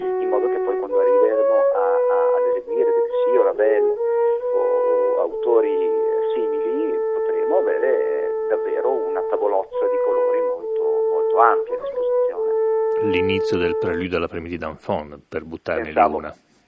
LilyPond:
\new Staff \with { instrumentName = "horn" } { \time 4/4 \tempo 4 = 136 fis'2 b'4 cis''4 | b'2 ais'4 b'4 | gis'4 ais'4 b'2 | a'1~ |
a'1~ | a'2 b'2 | a'2~ a'8 b'16 cis''16 b'4 | a'1 | }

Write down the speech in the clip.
in modo che poi quando arriveremo a, a, ad eseguire Debussy o Ravel o, o autori eh, simili potremo avere eh, davvero una tavolozza di colori molto, molto ampia a disposizione. L'inizio del preludio alla Premidi d'Enfant, per buttarne lì una.